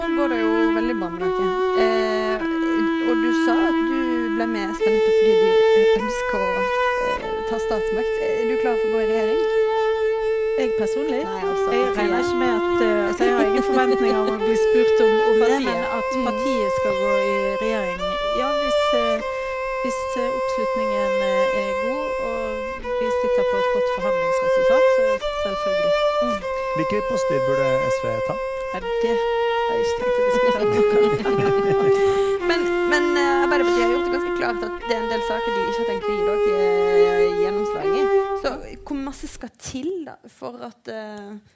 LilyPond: \new Staff \with { instrumentName = "violin" } { \time 4/4 \tempo 4 = 50 e'4 fis'4 e'2 | a'4 b'4 a'2~ | a'4. g'8 f'4 g'4 | a'4 c''2 d''4 |
c''2. b'4 | c''4 d''4 c''2 | ais'4 b'8 gis'8 g'4 f'4~ | f'4 ais'4 gis'4. g'8 | }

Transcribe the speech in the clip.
går det jo veldig bra med dere. Eh, og du sa at du ble med Espen nettopp fordi de ønsker å eh, ta statsmakt. Er du klar for å gå i regjering? Jeg personlig? Nei, altså, jeg regner ikke med at uh, altså, Jeg har ingen forventninger om å bli spurt om, om det, men at mm. partiet skal gå i regjering Ja, hvis, uh, hvis uh, oppslutningen er god og vi sitter på et godt forhandlingsresultat, så selvfølgelig. Mm. Hvilke poster burde SV ta? Ja, det har jeg ikke tenkt å diskutere noe. men, men uh, Arbeiderpartiet har gjort det ganske klart at det er en del saker de ikke har tenkt å gi dere uh, gjennomslag i. Så hvor masse skal til da, for at uh...